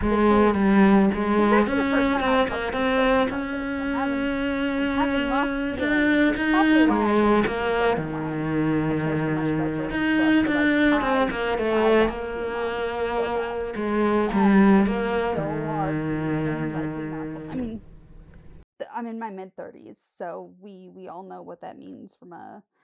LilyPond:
\new Staff \with { instrumentName = "cello" } { \time 4/4 \tempo 4 = 109 gis4 g4 gis4 cis'4 | c'8 ais8 c'4 cis'2~ | cis'2~ cis'8 d'4 dis'8~ | dis'8 gis4 ais4 dis4.~ |
dis2 dis'4 d'4 | c'8 ais8 a4 ais2~ | ais4 gis4 g4 ais4 | dis1 | }